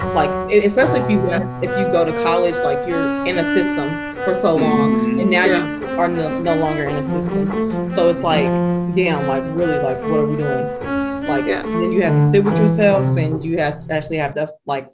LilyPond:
\new Staff \with { instrumentName = "double bass" } { \time 4/4 \tempo 4 = 144 fis2 b,2 | b4 ais4 b4 cis'4 | d'2 b4 a4~ | a4 d'4 c'8. b16 c'8 d'8 |
e'8 c'8 f8 g8 a8 f8 c'4 | f2 c'4 b4 | a4 b4 cis'4 d'4 | a4 d4 e4 c4 | }